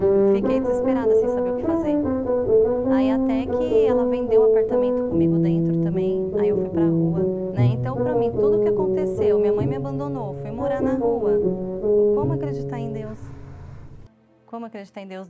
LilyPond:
\new Staff \with { instrumentName = "tuba" } { \time 4/4 \tempo 4 = 147 g4 c'8 b8 c'8 a8 b4 | e'8 d'8 c'8 b8 a8 b8 c'4~ | c'8 b8 a8 b4 a4 b8~ | b8 e2 fis4 gis8 |
fis8 e4 fis4 b,4 b8 | ais8 gis4 fis4 gis4 cis8~ | cis2 cis'8 c'8 ais8 gis8 | fis4 gis4 cis2 | }